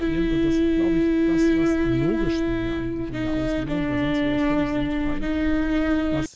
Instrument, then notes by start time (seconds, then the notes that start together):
viola
0.00 E4
3.12 D#4
3.68 D4
5.21 D#4